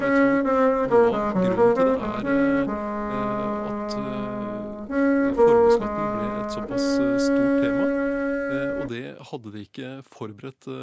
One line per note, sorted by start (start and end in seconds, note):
0.00 0.44 C#4
0.44 0.88 C4
0.90 1.11 A#3
1.11 1.33 G#3
1.33 1.56 F#3
1.56 1.75 A#3
1.75 1.97 C4
2.01 2.22 G#3
2.22 2.65 C#4
2.65 4.88 G#3
4.88 5.32 C#4
5.36 5.78 A#3
5.78 6.67 G#3
6.68 8.88 C#4